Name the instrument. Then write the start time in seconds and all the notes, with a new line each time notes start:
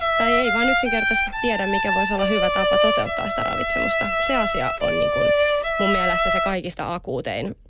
violin
0.00 E5
0.43 F5
0.85 G5
1.32 A5
2.18 D5
3.06 E5
4.80 D5
5.63 E5